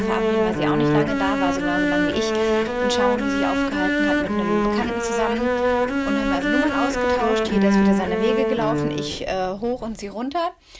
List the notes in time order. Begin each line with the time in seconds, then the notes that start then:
0.00 A3
0.54 D3
1.06 C#4
1.59 D4
2.12 A3
2.66 B3
3.19 C#4
3.72 D4
4.27 G#3
4.85 A#3
5.36 B3
5.88 C#4
6.42 D4
6.68 C#4
6.93 B3
7.20 A3
7.51 G3
8.05 A3
8.57 D3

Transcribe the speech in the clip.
verabreden, weil sie auch nicht lange da war, also genauso lange wie ich in Chamonix sich aufgehalten hat mit einem Bekannten zusammen. Und haben wir also Nummern ausgetauscht. Jeder ist wieder seine Wege gelaufen. Ich äh, hoch und sie runter.